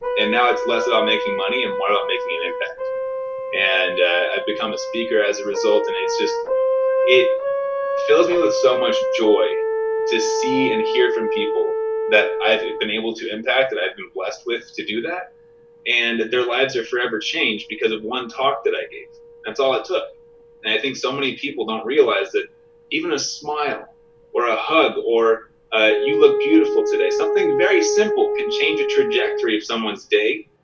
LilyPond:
\new Staff \with { instrumentName = "horn" } { \time 4/4 \tempo 4 = 65 b'2. c''4~ | c''2 ais'4 c''4 | cis''4 c''4 a'2~ | a'2 ais'2~ |
ais'1~ | ais'1~ | ais'1 | gis'1 | }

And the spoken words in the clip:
And now it's less about making money and more about making an impact. And uh, I've become a speaker as a result. And it's just, it fills me with so much joy to see and hear from people that I've been able to impact, that I've been blessed with to do that. And that their lives are forever changed because of one talk that I gave. That's all it took. And I think so many people don't realize that even a smile or a hug or uh, you look beautiful today, something very simple can change a trajectory of someone's day